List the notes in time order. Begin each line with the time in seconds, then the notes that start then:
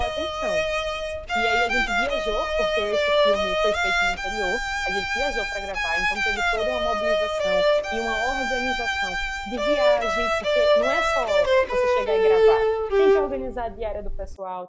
0.00 D#5
1.28 F5
1.69 G5
1.87 F5
2.09 D#5
2.93 D5
3.34 D#5
3.74 F5
4.16 G5
5.74 G#5
6.15 G5
6.36 F5
6.57 D#5
7.39 D5
7.83 G5
9.57 D5
10.01 E5
10.43 D5
10.83 E5
11.27 D5
11.45 C5
11.69 B4
12.06 A4
12.89 G4